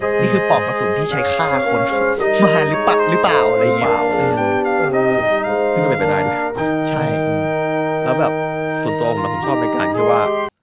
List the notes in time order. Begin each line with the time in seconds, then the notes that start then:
0.00 G#3 G#4 C5 D#5
1.09 C#4 C#5 F5
1.50 C4
1.63 A#3 C#4
1.89 G#3 C5
2.18 G3 D#4 A#4 D#5
2.72 G#3 G#4 C#5
2.99 C5
3.25 A3 C5 F5
3.55 C4
3.82 A#3 D4 A#4
4.09 G#4
4.36 B3 G4 G5
4.64 F5
4.90 C4 D#4 D#5
5.18 G3
5.43 G#3 C5 F5
5.98 A#3 D4 A#4
6.56 D#3 D#4 G5
8.86 A#5
9.16 F4
9.42 D#4 G4 D#5
9.93 G#3 G#4 C6
10.24 G4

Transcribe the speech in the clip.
นี่คือปอกกระสุนที่ใช้ฆ่าคนมาหรือเปล่าหรือเปล่าอะไรหรือเงี้เปยล่าอะไรเงี้ยเออซึ่งก็เป็นไปได้ด้วยใช่อืมแล้วแบบส่วนตัวผมนะผมชอบในการที่ว่า